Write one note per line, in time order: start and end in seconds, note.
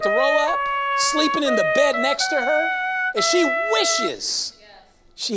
0.00 0.46 D#5
0.46 1.44 C#5
1.44 1.92 D#5
1.92 2.17 E5
2.19 3.16 F#5
3.16 4.14 E5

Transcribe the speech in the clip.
throw up, sleeping in the bed next to her. And she wishes she